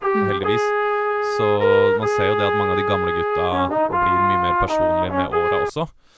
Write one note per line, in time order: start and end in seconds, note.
0.02 0.42 G4
0.44 1.59 G#4
1.59 1.99 A#4
2.02 3.51 G#4
3.51 3.70 C#4
3.70 3.90 D#4
3.92 4.68 F4
4.68 5.08 D#4
5.09 5.29 C#4
5.31 5.69 G#4